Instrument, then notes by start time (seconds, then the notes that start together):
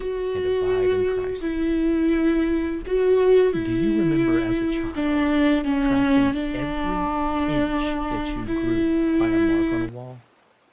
viola
0.00 F#4
1.41 E4
2.86 F#4
3.53 E4
4.95 D4
5.64 C#4
6.33 D4
8.47 E4